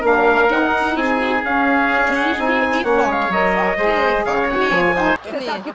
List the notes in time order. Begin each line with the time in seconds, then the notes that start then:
0.00 A#3 D4 A#4 F5
0.50 D#4 F#5
0.95 C4 G#4 G#5
1.43 C#4 F5
2.15 F#5
2.37 C4 D#4 G#5
2.83 A#3 C#4 C#5 F#5
3.06 G#3 F5
3.29 F#3 A#4 D#5
3.77 G#3 G#4 C5
4.25 C#3 C#5 F5
4.49 F#4 F#5
4.70 F3 F4 G#5
4.95 D#4 C5